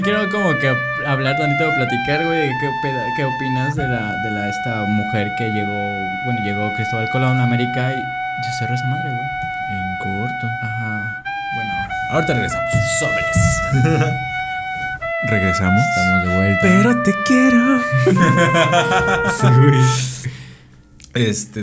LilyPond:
\new Staff \with { instrumentName = "trumpet" } { \time 4/4 \tempo 4 = 96 d''2 f''4 g''4 | a''2 fis''2~ | fis''1~ | fis''1~ |
fis''2 g''4 fis''4 | e''2 fis''2 | e''4 f''4 e''4 d''4~ | d''4 c''4 ais'4 a'4 | }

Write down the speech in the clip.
quiero como que hablar tantito de platicar, güey, qué, qué opinas de la, de la, esta mujer que llegó, bueno, llegó Cristóbal Colón a América y se cerró esa madre, güey. En corto. Ajá, bueno. Ahorita regresamos. Sobres. Regresamos. Estamos de vuelta. Pero te quiero. sí, güey. Este,